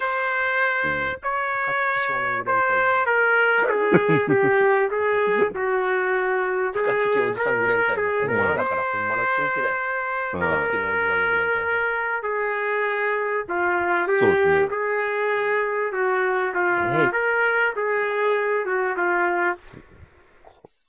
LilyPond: \new Staff \with { instrumentName = "trumpet" } { \time 4/4 \tempo 4 = 98 c''2 cis''2 | c''4 ais'4 gis'4 g'4 | gis'4 fis'2 gis'4 | ais'4 gis'8 ais'8 c''2~ |
c''4 ais'2. | gis'2 f'4 g'4 | gis'2 fis'4 f'4 | ais'4 gis'4. fis'8 f'4 | }